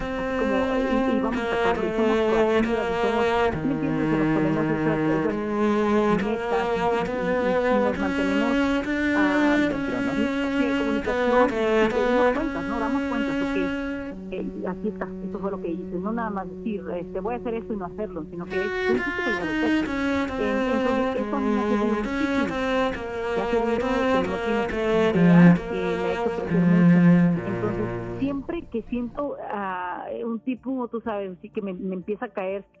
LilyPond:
\new Staff \with { instrumentName = "cello" } { \time 4/4 \tempo 4 = 68 c'4. ais8 a4 ais4 | dis2 gis4 ais4 | b4 cis'4 d'4 cis'4~ | cis'8 b8 a8 b8 cis'2 |
fis1~ | fis4 fis'8 f'8 dis'8 cis'8 c'4 | gis4 cis'8 c'8 ais4 c'8 ais8 | a8 f8 ais4 f4 ais,4 | }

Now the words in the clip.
Así como, y, vamos a atacarlo, y somos proactivas, y somos, ¿me entiendes? Que nos ponemos esas, esas metas y, y, y nos mantenemos ah, comunicación, ¿no? sí, en comunicación y, pedimos cuentas, ¿no? Damos cuentas, ok, eh, aquí está, esto fue lo que hice, no nada más decir, este, voy a hacer esto y no hacerlo, sino que tú dijiste que lo ibas a hacer. entonces, esto a mí me ha servido muchísimo me ha servido, como no tienes idea, eh, me ha hecho crecer mucho. Entonces, siempre que siento a un tipo, tú sabes, así que me, empieza a caer,